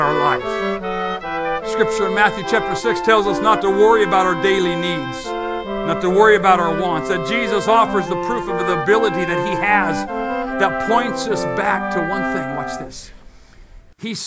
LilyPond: <<
  \new Staff \with { instrumentName = "flute" } { \time 4/4 \tempo 4 = 149 d''4 e''4 fis''4 g''4 | e''2 g''4 a''4 | g''8 f''8 g''2.~ | g''4 f''4 e''4 d''4~ |
d''4 e''2 f''8 g''8 | a''4 g''2 a''4 | g''4 f''4 e''4 c''4 | d''2 e''2 | }
  \new Staff \with { instrumentName = "oboe" } { \time 4/4 b'4 cis''4 dis''4 e''8 d''8 | c''1 | b'4 c''2.~ | c''1 |
b'4 c''2.~ | c''4 d''4 c''2 | b'4 c''4 g'2 | a'4 g'2. | }
  \new Staff \with { instrumentName = "clarinet" } { \time 4/4 fis'4 g'4 a'4 b'4 | a'2 g'4 f'8 e'8 | f'4 e'2.~ | e'4 f'4 g'4 a'4 |
g'2. c'4 | f'2 e'4 f'8 e'8 | d'4 c'2.~ | c'4 b4 c'4 b4 | }
  \new Staff \with { instrumentName = "bassoon" } { \time 4/4 b4 a8 g8 fis4 e4 | a2 e'4 f'4 | d'4 c'2.~ | c'4 a4 g4 f4 |
g4 c4 c'8 ais8 a8 g8 | f4 ais4 c'4 f4 | g4 a8 b8 c'4 e4 | f4 g4 c2 | }
>>